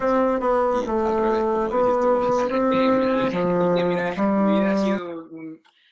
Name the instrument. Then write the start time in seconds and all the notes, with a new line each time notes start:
bassoon
0.00 C4
0.39 B3
0.86 A3
1.70 B3
2.48 C4
3.31 F3
4.16 G3